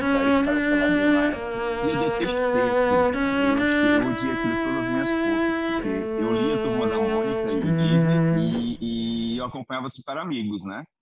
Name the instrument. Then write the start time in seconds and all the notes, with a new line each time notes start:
cello
0.00 C#4
0.44 D4
1.32 A#3
2.24 B3
3.13 C#4
3.57 D4
4.03 E4
5.82 A3
7.62 E3